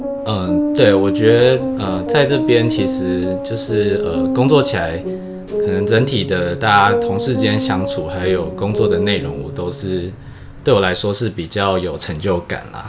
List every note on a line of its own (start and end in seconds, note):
0.00 0.46 C#4
0.46 1.37 D4
1.38 1.59 A#3
1.59 1.82 C4
1.84 2.06 D4
2.06 2.29 A#3
2.30 2.76 D#4
2.76 3.22 C4
3.22 3.67 C#4
3.67 4.12 G#3
4.12 4.58 C4
4.58 5.03 C#4
5.03 5.49 F#3
5.50 5.96 G#3
5.97 6.85 C#3
6.85 7.31 A#3
7.33 7.78 C4
7.78 8.23 C#4
8.24 8.70 F#3
8.71 9.17 G#3
9.17 10.08 C#3